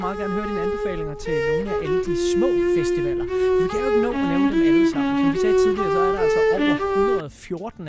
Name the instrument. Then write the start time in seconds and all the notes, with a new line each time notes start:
viola
0.00 G#4
1.25 A#4
1.66 G#4
1.84 F#4
2.05 F4
3.28 F#4
3.69 G#4
4.12 C#4
4.51 E4
4.93 C#4
5.33 F#4
5.76 G4
6.17 A4
6.57 D4
6.78 G4